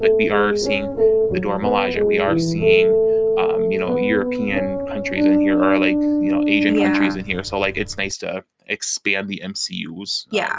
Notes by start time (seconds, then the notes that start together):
0.00 A3
0.30 G#3
0.64 C#4
0.97 A3
1.30 F#3
1.62 B3
1.94 G#3
2.27 E3
2.60 A3
3.87 B3
4.52 C#4
5.16 D4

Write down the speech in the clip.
Like we are seeing the Dora Milaje. We are seeing um, you know, European countries in here or like, you know, Asian countries in here. So like it's nice to expand the MCU's uh, Yeah.